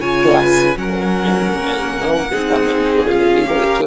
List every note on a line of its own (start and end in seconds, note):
0.00 0.76 C#3
0.00 0.75 F4
0.00 0.38 C#5
0.00 0.77 G#5
0.40 0.78 B4
0.75 1.53 F#3
0.75 2.29 C#4
0.75 2.31 A#4
0.75 3.08 F#5
1.53 2.30 A#3
2.31 3.07 C4
2.31 3.05 D#4
2.31 3.46 G#4
3.05 3.81 C#4
3.05 3.44 F4
3.05 3.81 F5
3.46 3.81 G4
3.46 3.81 A#4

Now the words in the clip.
eh, clásico en el Nuevo Testamento, en el libro de Hechos